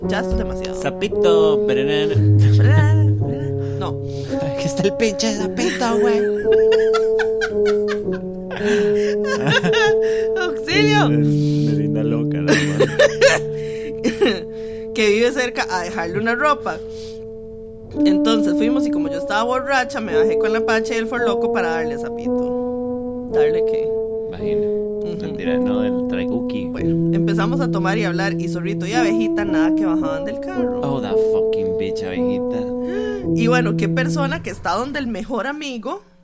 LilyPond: \new Staff \with { instrumentName = "tuba" } { \time 4/4 \tempo 4 = 56 fis4 gis4 gis,4 cis4 | cis'4 fis8 gis8 a4 gis8 fis8 | gis4 a4 d2 | a1~ |
a8. d'4 cis'4 a4 ais16~ | ais8. b4 a4 gis4 b16~ | b4 e2 e'8 dis'8 | cis'8 b8 a4 b4 e4 | }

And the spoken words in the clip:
Ya esto es demasiado. Sapito, banana. No. Aquí está el pinche sapito, güey. ¡Auxilio! Belinda loca, nada más. que vive cerca a dejarle una ropa. Entonces fuimos y como yo estaba borracha, me bajé con la pacha y el forloco para darle Zapito. ¿Darle qué? Vagina. Ujú. Mentira, no, del. Bueno, empezamos a tomar y hablar y Zorrito y Abejita nada que bajaban del carro. Oh, that fucking bitch, abejita. Y bueno, qué persona que está donde el mejor amigo